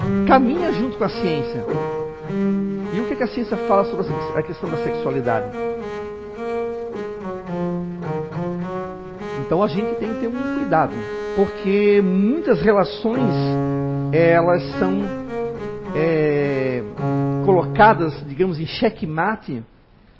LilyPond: \new Staff \with { instrumentName = "double bass" } { \time 4/4 \tempo 4 = 106 g4 gis4 ais4 dis4 | g4 gis4~ gis16 ais4 dis8.~ | dis16 ais4 b8 ais8 gis4 ais8.~ | ais16 gis8 fis8 f4 dis8 f8 fis8.~ |
fis16 gis4 ais8 c'8 cis'4 gis8.~ | gis2.~ gis16 cis8.~ | cis2 cis'8 c'8 ais8 gis8 | fis4 gis4 cis2 | }